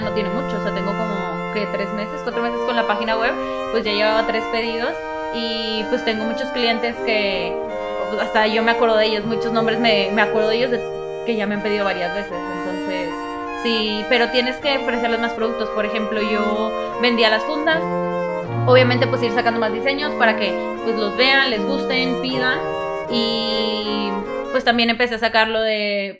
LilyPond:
<<
  \new Staff \with { instrumentName = "violin" } { \time 4/4 \tempo 4 = 78 f''2. d''4 | dis''4 f''4 g''2~ | g''2 f''4. dis''8~ | dis''2. g''4 |
ais''4. gis''8 g''4 f''4 | dis''4 f''8 dis''8 cis''4 c''4 | ais'2 c''4 cis''4 | dis''4 cis''4 c''4 ais'8 c''16 cis''16 | }
  \new Staff \with { instrumentName = "saxophone" } { \time 4/4 c''2. ais'4 | c''4 ais'2. | d''4 g'4 c''4 ais'4 | g'2. ais'4~ |
ais'1 | c''2 ais'4 a'4 | f'4. fis'4 f'4. | dis'8 f'8 g'4 gis'2 | }
  \new Staff \with { instrumentName = "trombone" } { \time 4/4 a'2. f'4 | g'4 f'4 dis'2 | d'4 dis'2 d'4 | ais2. dis'4 |
f'8 dis'8 f'4 dis'4 d'4 | g'4 f'2~ f'8. dis'16 | cis'2 dis'4 cis'8 c'8 | ais4 dis'2 f'8 cis'8 | }
  \new Staff \with { instrumentName = "double bass" } { \time 4/4 f2. ais4 | c'4 d'4 dis'4. d'8 | c'8 b8 c'8 ais8 gis4 ais4 | dis2. dis'4 |
d'2 dis'4 ais4~ | ais4 a4 ais4 f4 | ais,4 ais4 a4 ais8 gis8 | g8 f8 dis4 gis8 ais8 cis'8 ais8 | }
>>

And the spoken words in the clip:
no tiene mucho. O sea, tengo como que tres meses, cuatro meses con la página web, pues ya llevaba tres pedidos y pues tengo muchos clientes que pues, hasta yo me acuerdo de ellos, muchos nombres me, me acuerdo de ellos de, que ya me han pedido varias veces. Entonces, sí, pero tienes que ofrecerles más productos. Por ejemplo, yo vendía las fundas. Obviamente, pues ir sacando más diseños para que pues los vean, les gusten, pidan. Y pues también empecé a sacar lo de